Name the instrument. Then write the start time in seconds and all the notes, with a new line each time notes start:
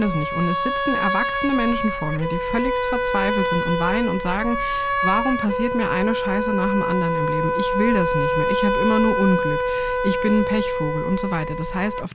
oboe
0.00 C#5
2.20 B4
4.37 C#5
5.47 B4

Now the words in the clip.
das nicht. Und es sitzen erwachsene Menschen vor mir, die völligst verzweifelt sind und weinen und sagen, warum passiert mir eine Scheiße nach dem anderen im Leben? Ich will das nicht mehr. Ich habe immer nur Unglück. Ich bin ein Pechvogel und so weiter. Das heißt, auf